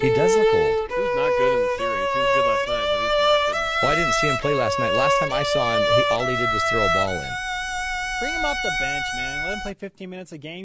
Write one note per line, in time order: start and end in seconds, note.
0.00 0.87 A4
0.89 1.78 B4
1.78 2.66 C#5
2.66 3.53 D5
3.53 4.41 E5
4.42 5.29 C#5
5.29 6.18 D5
6.19 7.07 E5
7.07 9.71 F#5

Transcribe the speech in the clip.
He does look old. He was not good in the series. He was good last night, but he was not good in the series. Oh, I didn't see him play last night. Last time I saw him, he, all he did was throw a ball in. Bring him off the bench, man. Let him play 15 minutes a game.